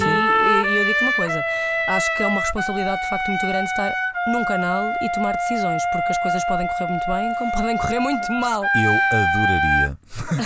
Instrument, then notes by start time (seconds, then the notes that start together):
trumpet
0.00 A4
0.63 D5
1.27 E5
2.56 F#5
4.13 F5
8.61 G5